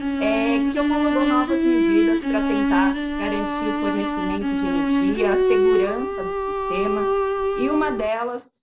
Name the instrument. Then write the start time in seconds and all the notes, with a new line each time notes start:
viola
0.00 C#4
0.75 D4
1.47 E4
2.22 C#4
2.94 D4
4.41 C#4
5.16 F#4
5.86 G4